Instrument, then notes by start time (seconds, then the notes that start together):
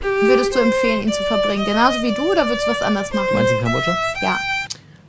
violin
0.02 G4
0.51 C5
1.07 D5
1.56 D#5
2.07 D5
3.11 C5
3.65 E5
4.14 G5